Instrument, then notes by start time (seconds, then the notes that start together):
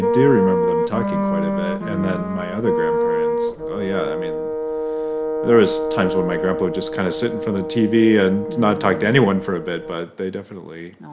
bassoon
0.00 A#3
0.91 G3
1.79 G#3
2.63 A#3
3.57 D#3